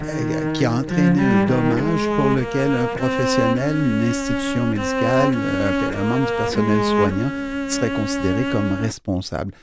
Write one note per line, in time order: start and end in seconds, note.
0.00 0.87 D#3
0.90 1.18 F3
1.18 1.47 G3
1.47 1.77 D#3
1.80 2.38 G#3
2.38 2.98 A#3
2.98 3.57 C4
3.57 4.76 C#4
4.76 5.33 C4
5.33 5.92 C#4
5.93 6.52 A#3
6.54 7.09 G#3
7.09 8.88 C#4